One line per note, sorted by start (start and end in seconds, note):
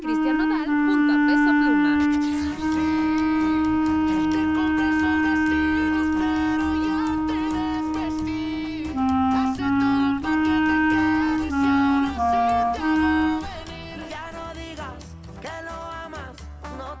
0.00 0.63 D#4
0.63 2.55 D4
2.56 8.92 D#4
8.92 9.56 C4
9.56 10.20 C#4
10.21 11.47 D#4
11.47 12.11 C#4
12.15 12.77 A#3
12.77 13.41 D#4